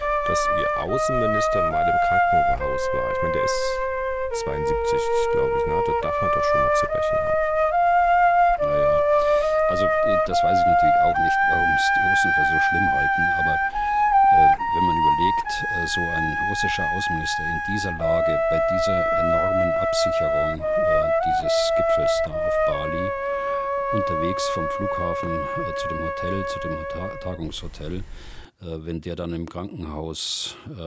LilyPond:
\new Staff \with { instrumentName = "flute" } { \time 4/4 \tempo 4 = 70 d''4 dis''4 f''4 c''4~ | c''4 ais'2 d''4 | dis''4 f''4 d''4 dis''4 | f''4 g''2. |
gis''8 g''8 ais''4 gis''2~ | gis''4 e''2. | dis''8 e''16 fis''16 e''4 dis''8 cis''4.~ | cis''1 | }